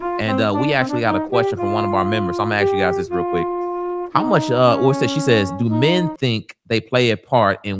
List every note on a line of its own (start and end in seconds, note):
0.00 0.24 F4
0.24 0.50 C4
0.51 0.76 D4
0.78 0.88 C4
0.88 1.01 D4
1.03 1.29 D#4
1.29 1.54 G4
1.54 2.55 F4
2.55 3.06 G4
3.06 4.08 F4
4.11 4.61 D#4
4.61 5.64 C#4
5.67 6.16 D#4